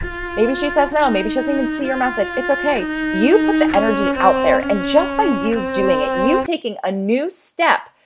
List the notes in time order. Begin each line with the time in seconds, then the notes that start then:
0.02 F4
0.91 D#4
1.84 F4
2.78 D#4
3.71 C#4
4.15 C4
4.61 C#4
5.54 C4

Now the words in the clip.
Maybe she says no. Maybe she doesn't even see your message. It's okay. You put the energy out there. And just by you doing it, you taking a new step